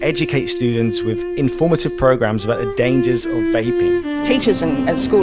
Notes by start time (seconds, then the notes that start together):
0.00 F4
2.39 G4
2.81 F4
3.23 E4
3.63 F4
4.03 D4
4.43 C4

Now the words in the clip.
educate students with informative programs about the dangers of vaping. Teachers and, and school